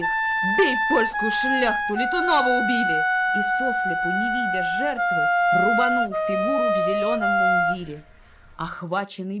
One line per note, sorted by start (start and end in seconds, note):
0.00 1.11 A5
1.11 1.94 G#5
1.94 4.95 F#5
4.95 6.07 F5
6.10 7.19 D#5
7.19 7.75 F5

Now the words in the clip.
их! Бей польскую шляхту! Летунова убили!» И сослепу, не видя жертвы, рубанул фигуру в зеленом мундире. Охваченный